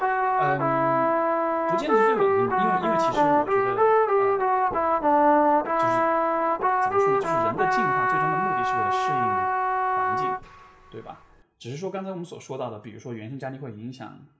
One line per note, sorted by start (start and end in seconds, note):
0.00 0.59 F#4
0.59 1.85 E4
1.88 2.17 A4
2.17 2.48 G4
2.50 2.82 F#4
2.82 3.13 E4
3.15 3.46 D4
3.47 3.77 G4
3.77 4.08 A4
4.08 4.39 G4
4.40 4.71 F#4
4.73 5.01 E4
5.01 5.64 D4
5.65 6.60 E4
6.61 6.91 F#4
6.91 7.22 G4
7.23 7.54 E4
7.58 10.42 F#4